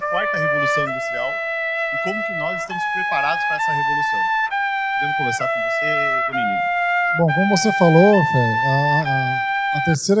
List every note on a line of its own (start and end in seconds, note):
0.00 0.86 D5
0.86 2.68 E5
2.69 3.58 G#5
3.58 4.49 A5
4.50 5.39 G5
5.39 6.30 E5
6.32 7.23 F5
7.27 8.12 G5
8.12 9.03 A5
9.05 9.95 G5